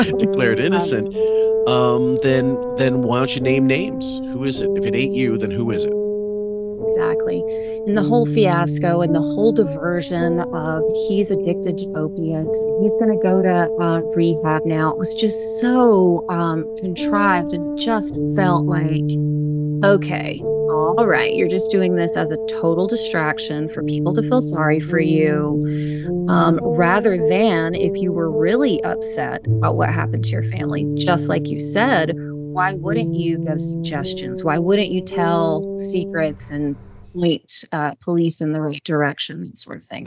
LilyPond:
\new Staff \with { instrumentName = "tuba" } { \time 4/4 \tempo 4 = 53 g4 a4 b4 c'4 | g4 gis4 a4 d4 | d'8 cis'8 b8 a8 g4 a4~ | a2. d'4 |
d2 a2~ | a4 d4 f8 d8 f8 ais8 | a8 g8 a4 a,4 d4~ | d4 e4 fis4 g4 | }